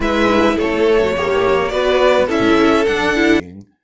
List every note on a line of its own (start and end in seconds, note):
0.00 0.55 G#3
0.00 1.00 E4
0.00 0.55 B4
0.00 0.58 E5
0.55 1.16 A3
0.55 1.12 A4
0.55 1.68 C#5
1.00 1.15 F#4
1.16 1.72 A#3
1.16 1.70 G4
1.16 1.72 C#5
1.68 2.29 B3
1.68 2.27 F#4
1.68 2.26 B4
1.68 2.25 D5
2.26 2.86 C#4
2.26 2.85 E4
2.26 3.40 A4
2.26 2.85 E5
2.85 3.15 D4
2.85 3.40 D4
2.85 3.40 F#5
3.15 3.40 E4